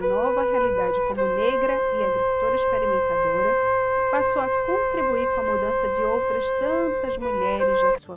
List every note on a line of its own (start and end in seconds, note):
0.00 1.14 B4
1.16 7.20 C5
7.20 7.58 B4
7.58 7.96 C5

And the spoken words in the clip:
nova realidade como negra e agricultora experimentadora, passou a contribuir com a mudança de outras tantas mulheres da sua